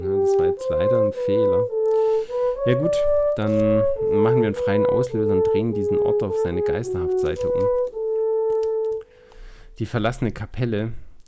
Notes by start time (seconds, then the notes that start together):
0.00 G4
0.57 C5
1.13 B4
1.69 A4
2.28 B4
2.55 C#5
2.82 D5
3.40 C#5
3.95 A4
4.52 B4
5.09 A4
5.69 G#4
6.26 A4
6.51 G#4
6.83 F#4
7.35 B4
7.92 A4